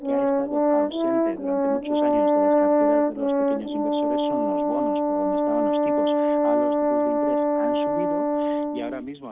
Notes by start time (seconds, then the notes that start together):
0.00 C#4
0.45 D4
0.90 E4
1.36 C#4
1.81 D4
3.14 C#4
3.63 D4